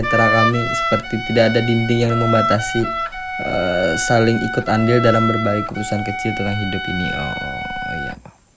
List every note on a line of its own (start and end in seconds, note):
0.03 0.53 D5
0.53 1.02 E5
1.02 2.06 F#5
2.08 2.57 E5
2.57 2.82 F#5
2.82 3.08 E5
3.11 4.65 F#5
4.65 5.68 E5
5.74 8.15 F#5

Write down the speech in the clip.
antara kami, seperti tidak ada dinding yang membatasi eh, saling ikut andil dalam berbagai keputusan kecil tentang hidup ini. Oh, iya.